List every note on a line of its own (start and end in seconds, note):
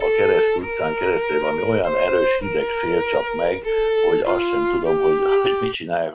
0.00 0.60 A4
0.62 1.83 A#4
1.83 2.41 C5
2.41 3.62 A#4
3.64 4.25 A4
4.26 4.85 F4
4.85 5.75 G4